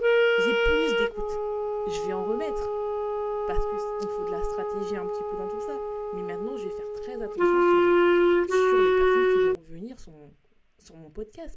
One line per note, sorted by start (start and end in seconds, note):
0.00 1.09 A#4
1.09 7.36 G#4
7.37 8.46 F4
8.48 9.55 F#4